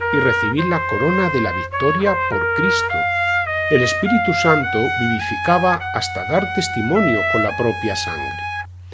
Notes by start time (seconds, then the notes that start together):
0.00 A#4
0.57 C5
1.71 C#5
2.05 C5
2.31 A#4
2.89 F5
3.46 D#5
4.05 F5
4.63 F#5
5.19 G#5
5.80 F#5
6.95 E5
7.48 G#5